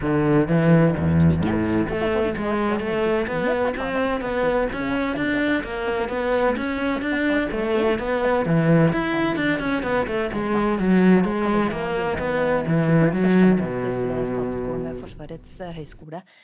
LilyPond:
\new Staff \with { instrumentName = "cello" } { \time 4/4 \tempo 4 = 128 d4 e4 e,4 a,4 | a4 gis4 a4 b4 | c'4 b4 cis'4 d'4 | ais4 b4 cis'4 d'4 |
a4 b4 e4 e'4 | d'8 cis'8 b8 a8 gis4 fis4 | gis4 ais4 b4 e4 | fis4 b,2. | }